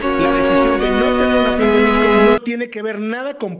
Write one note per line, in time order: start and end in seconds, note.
0.00 0.79 A#3
0.00 0.80 C#4
0.00 1.60 F#4
0.00 0.79 C#5
0.79 1.59 B3
0.79 2.38 B3
0.79 1.59 D#5
1.59 2.38 G#3
1.59 2.38 G#4
1.59 2.38 E5